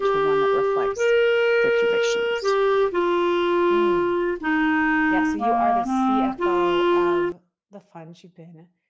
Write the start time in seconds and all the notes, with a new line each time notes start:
0.00 G4
0.96 A#4
2.42 G4
2.91 F4
4.40 D#4
5.38 A#3
5.84 C4
6.38 F4